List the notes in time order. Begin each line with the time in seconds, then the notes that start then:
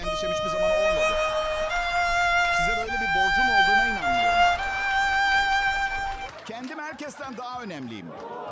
0.03 D#5
1.69 F5
2.87 G5
4.01 F5
4.57 G5